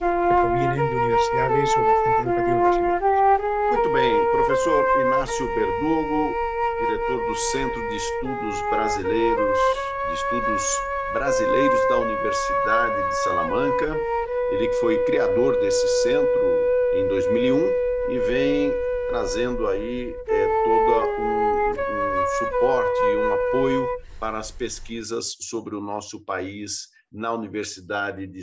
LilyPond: \new Staff \with { instrumentName = "flute" } { \time 4/4 \tempo 4 = 80 f'4 ais'4 a'4 f'4 | g'8 gis'8 ais'4 c''4 ais'4~ | ais'2. gis'4 | ais'8 c''8 cis''2 c''4 |
cis''2 b'8 ais'8 b'4~ | b'1~ | b'2. a'4 | gis'4 cis''4 b'2 | }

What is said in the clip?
que provienen de universidades ou de centros educativos brasileiros. Muito bem, professor Inácio Berdugo, diretor do Centro de Estudos Brasileiros, de Estudos Brasileiros da Universidade de Salamanca, ele que foi criador desse centro em 2001 e vem trazendo aí é, todo um, um suporte e um apoio para as pesquisas sobre o nosso país na Universidade de